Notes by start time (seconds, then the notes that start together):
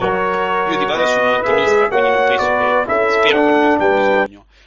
0.00 F#3 F#4 A#4 C#5
0.93 B3 B4 D#5
1.42 A#3 G#4 E5
1.64 G#3
1.91 A#3 F#4 C#5 F#5
2.38 B3 B4 D5
2.85 C#4 E4 A4 E5
3.30 D4 F#5
3.79 G3 B4 G5